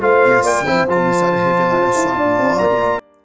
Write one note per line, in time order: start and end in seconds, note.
0.00 0.42 A3
0.00 0.64 F4
0.00 0.43 C5
0.00 0.45 F5
0.42 0.64 A#3
0.42 0.65 D5
0.42 0.88 G5
0.66 0.87 C4
0.66 0.87 E4
0.66 2.15 C5
0.87 1.71 F3
0.87 2.99 F4
0.87 2.58 A5
1.71 1.93 F4
1.95 2.15 E4
2.15 2.36 D4
2.15 2.99 D5
2.36 2.58 C4
2.58 2.99 A#3
2.58 2.99 A#5